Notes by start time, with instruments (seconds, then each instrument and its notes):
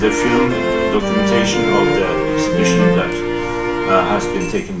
0.00 cello A#3, viola D4, violin F4 A#4
0.48 cello A3, viola C4, violin C5
1.00 cello G3, viola G4, violin A#4 D5
1.51 cello D3, viola F4, violin F5
2.00 cello D#3, viola G4, violin C5
2.29 viola D#4
2.51 cello F3, viola C4, violin A4
2.76 viola D4
2.91 viola D#4
3.00 cello A#2, viola D4, violin F4 A#4